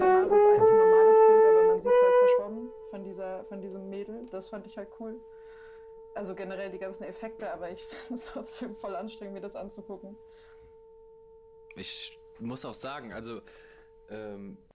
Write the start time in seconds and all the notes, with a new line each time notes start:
0.00 F#4
0.29 G#4
0.59 A4
1.85 B4
2.44 A4